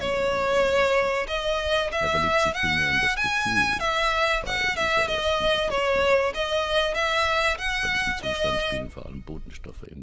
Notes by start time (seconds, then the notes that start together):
0.00 C#5
1.27 D#5
1.91 E5
2.54 F#5
3.16 G#5
3.79 E5
4.46 F#5
4.76 E5
5.07 D#5
5.70 C#5
6.34 D#5
6.94 E5
7.57 F#5
8.22 D#5